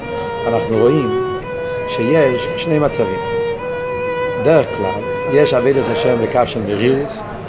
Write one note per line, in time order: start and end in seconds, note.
0.00 0.71 A#4
0.74 1.42 F#4
1.42 2.85 B4
2.88 3.56 A#4
3.56 4.64 B4
4.65 4.99 A#4
4.99 5.71 B4
5.72 6.43 A#4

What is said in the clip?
אנחנו רואים שיש שני מצבים. דרך כלל, יש אביד את השם בקו של מרירוס,